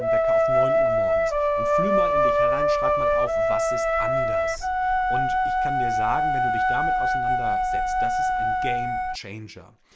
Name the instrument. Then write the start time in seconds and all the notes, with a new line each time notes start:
flute
0.00 E5
1.30 D5
3.26 E5
4.60 F#5